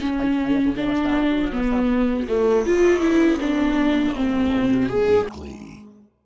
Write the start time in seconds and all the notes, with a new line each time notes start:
0.00 C#4
0.76 D4
1.52 B3
2.28 A3
2.66 F4
3.00 E4
3.40 D4
4.15 C4
4.89 G#4